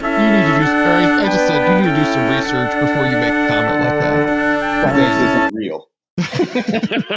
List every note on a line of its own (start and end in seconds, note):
0.00 0.61 C#4
0.00 0.62 E4
0.00 1.22 A4
0.00 0.60 E5
0.60 1.84 D4
0.60 1.23 D4
0.60 1.21 F#5
1.22 1.84 B3
1.22 1.84 B4
1.22 2.44 G5
1.84 2.45 C#4
1.84 2.44 E4
1.84 5.49 A4
2.44 4.89 D4
2.44 3.68 D4
2.44 4.58 F#5
3.68 4.27 D3
4.27 4.89 D4
4.59 4.90 G5
4.90 5.49 C#4
4.90 5.49 E4
4.90 5.49 A5